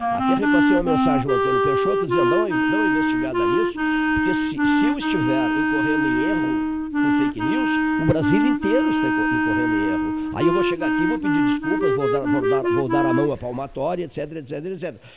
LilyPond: \new Staff \with { instrumentName = "clarinet" } { \time 4/4 \tempo 4 = 145 ais8 c'8 d'4 c'4 g'4~ | g'4 f'4 dis'2 | f'4 dis'2 d'4 | dis'1~ |
dis'8. d'4 dis'2 d'16~ | d'8. dis'2.~ dis'16~ | dis'4 f'4 dis'4 d'4 | dis'8 g'8 gis'8 d'8 g'8 f'8 e'4 | }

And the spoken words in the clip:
Até repassei uma mensagem ao Antônio Peixoto dizendo, dá uma, dá uma investigada nisso, porque se, se eu estiver incorrendo em erro com fake news, o Brasil inteiro está incorrendo em erro. Aí eu vou chegar aqui, vou pedir desculpas, vou dar, vou dar, vou dar a mão à palmatória, etc, etc, etc.